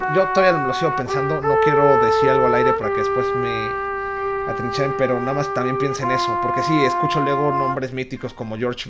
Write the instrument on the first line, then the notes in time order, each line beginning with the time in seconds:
trombone
0.00 F#4
1.07 G4
1.42 A4
2.81 G4
6.01 F4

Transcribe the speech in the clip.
Yo todavía lo sigo pensando, no quiero decir algo al aire para que después me atrincharen, pero nada más también piensen eso, porque sí, escucho luego nombres míticos como George